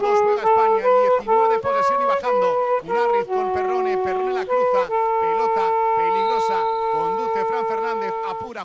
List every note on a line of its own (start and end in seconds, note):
0.00 0.40 G#4
0.41 0.81 A4
0.81 1.22 B4
1.25 1.61 A4
1.61 2.21 C#5
2.21 2.82 B4
2.87 3.24 A#4
3.24 4.46 F#4
4.46 4.87 B4
4.88 8.49 A4